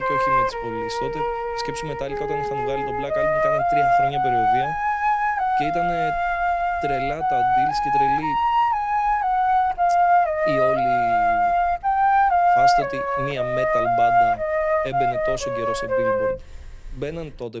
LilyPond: \new Staff \with { instrumentName = "flute" } { \time 4/4 \tempo 4 = 117 c''4 ais'2. | gis'2 dis''4 f''4 | fis''4 gis''4. fis''8 f''4~ | f''2 fis''4 gis''4 |
ais''4 gis''4 fis''4 f''4 | dis''4 f''2 g''4 | f''4 cis''4 dis''4 f''4 | dis''4 f''8 dis''8 cis''4 c''4 | }